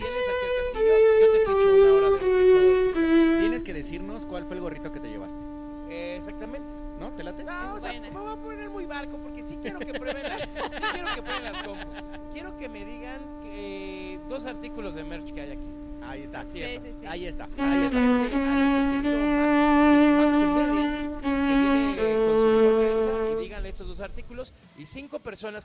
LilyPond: \new Staff \with { instrumentName = "viola" } { \time 4/4 \tempo 4 = 82 b'4 a'4 g'4 fis'4 | e'4 d'2.~ | d'1~ | d'1~ |
d'1~ | d'1 | cis'8 b8 cis'4 d'2~ | d'4 cis'4 a2 | }